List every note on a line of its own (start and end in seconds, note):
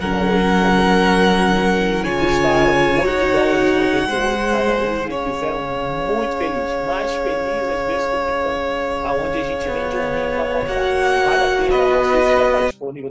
0.00 2.03 F#3
0.00 2.05 C#4
0.00 2.04 A#4
0.00 2.03 F#5
2.03 3.05 C#3
2.03 3.06 F4
2.03 4.07 C#5
2.03 3.05 G#5
3.05 4.06 D#4
3.05 4.06 F#4
3.05 5.06 F#5
4.06 5.08 G#3
4.06 10.67 G#4
4.06 5.10 C5
5.06 9.65 C#4
5.06 11.70 C#5
5.06 10.65 F5
9.65 10.66 B3
10.66 11.68 A#3
10.66 12.71 F#4
10.66 11.69 F#5
11.70 12.71 B3
11.70 12.71 B4
11.70 12.71 D#5